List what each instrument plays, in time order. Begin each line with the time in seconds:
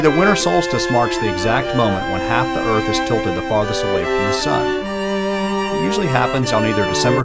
0.00 cello E4, viola G4, violin C5 G5
0.40 viola F4, cello F4, violin A5
1.03 cello E4
1.23 cello D4, violin D5
1.40 cello C4
1.63 cello A#3, violin G5
1.99 cello C4, viola E4, violin C5
3.61 cello B3, viola G4, violin D5
3.99 cello C4, violin E5 A5
4.41 cello D4, viola F#4, violin D5
4.81 cello G3, viola G4, violin A#5
5.81 cello A#3
6.02 cello C4, violin E5
6.42 cello D4, violin D5 A5
6.81 cello D3, viola F#4
7.02 violin C5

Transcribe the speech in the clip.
the winter solstice marks the exact moment when half the Earth is tilted the farthest away from the Sun. It usually happens on either December